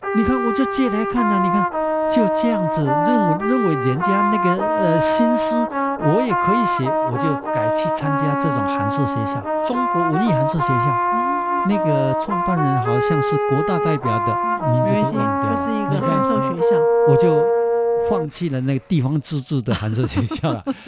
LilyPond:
\new Staff \with { instrumentName = "trombone" } { \time 4/4 \tempo 4 = 105 g'2 f'4 dis'4~ | dis'4 d'4 g'4 f'4 | dis'2 cis'8 dis'8 f'4 | dis'8 cis'8 dis'4 cis'2~ |
cis'8 dis'8 f'8. fis'16 dis'8 f'4.~ | f'8 dis'4 f'8 fis'8 gis'4.~ | gis'8 f'4 dis'4 cis'4. | c'4 ais2. | }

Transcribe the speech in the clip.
你看，我就借来看呢、你看就这样子认为认为人家那个呃心思我也可以写，我就改去参加这种函授学校，中国文艺函授学校。哦，那个创办人好像是国大代表的名字都忘掉了，就是一个函授学校，我就放弃了那个地方自治的函授学校了，